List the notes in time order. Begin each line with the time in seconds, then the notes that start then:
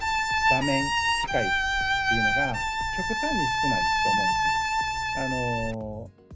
0.00 A5
0.61 A#5
1.27 G5
2.53 A5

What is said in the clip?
場面機会っていうのが極端に少ないと思うんですね。あの